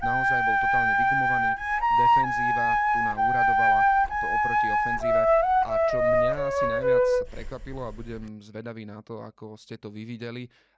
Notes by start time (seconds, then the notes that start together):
0.00 G5
1.57 G#5
1.80 A#5
2.23 G#5
3.16 G5
4.09 G#5
5.00 E5
5.42 F#5
5.68 E5
5.89 D#5
6.35 C#5
6.81 B4